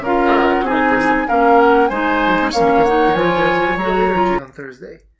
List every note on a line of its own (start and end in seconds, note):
0.00 0.62 C#4
0.00 0.65 F4
0.00 0.64 A#4
0.00 0.35 F5
0.35 0.66 F#5
0.62 1.25 C4
0.62 1.27 D#4
0.62 1.27 G#4
0.62 1.28 G#5
1.27 1.90 A#3
1.27 1.89 C#4
1.27 1.89 A#4
1.27 1.59 F5
1.59 1.87 F#5
1.87 2.52 G#3
1.87 2.54 D#4
1.87 2.51 C5
1.87 2.49 G#5
2.51 3.13 A#3
2.51 2.86 C#4
2.51 4.38 C#5
2.51 2.84 F5
2.84 3.15 D#4
2.84 3.14 F#5
3.13 3.75 F3
3.13 3.78 F4
3.13 3.77 G#5
3.75 4.38 F#3
3.75 4.12 F#4
3.75 4.39 A#5
4.13 4.39 F4